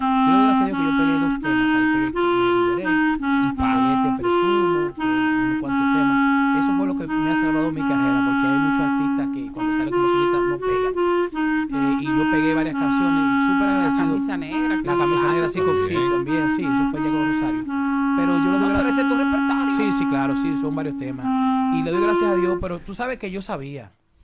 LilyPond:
\new Staff \with { instrumentName = "clarinet" } { \time 4/4 \tempo 4 = 85 c'4 cis'4 dis'4 f'4 | dis'8 cis'8 c'4 f'4 dis'4 | cis'2 dis'4 cis'4~ | cis'4. dis'8 f'4 fis'8 f'8 |
dis'8 cis'8 dis'4 cis'2~ | cis'8 dis'8 f'4 fis'8 f'8 dis'8 cis'8 | dis'4 cis'2.~ | cis'2 c'4 f'4 | }